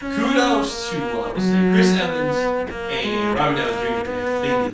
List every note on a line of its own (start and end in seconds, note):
0.01 0.67 C#4
0.67 1.35 A#3
1.36 1.99 F#3
1.99 2.66 B3
2.70 3.03 A#3
3.03 3.37 G#3
3.38 4.05 A#3
4.05 4.70 B3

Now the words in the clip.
kudos to uh, what's his name, Chris Evans and Robbie Downey Jr. Man, because they did.